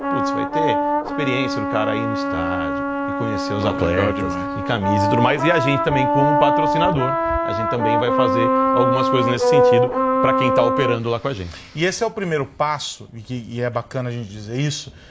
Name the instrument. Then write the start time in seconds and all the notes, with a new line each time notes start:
trombone
0.00 C#4
0.50 D4
1.08 C#4
4.81 D4
5.38 E4
5.88 D4
6.97 E4
7.78 D4
8.06 C4
9.37 B3
9.93 C4